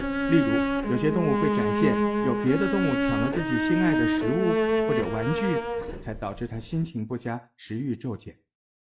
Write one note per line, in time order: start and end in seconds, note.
0.00 0.83 C#4
0.83 2.47 G#3
2.47 3.32 C#4
3.36 4.20 D#4
4.20 5.04 A3
5.04 5.88 A#3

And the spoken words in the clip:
例如，有些动物会展现有别的动物抢了自己心爱的食物或者玩具，才导致它心情不佳、食欲骤减。